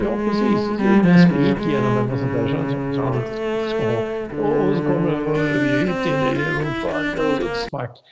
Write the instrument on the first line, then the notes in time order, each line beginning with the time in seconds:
cello
0.01 G#3
0.78 G3
1.04 F3
1.29 C#3
1.57 G#3
2.08 C#3
3.12 A3
4.30 D3
5.35 D4
5.87 C4
6.36 F4
6.62 E4
6.91 D4
7.17 C4
7.41 A#3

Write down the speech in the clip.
ja precis. Med en spik genom eller något sånt där som, som ja. man inte ska, ska, ha. Och, och så kommer det och, fan, och smack.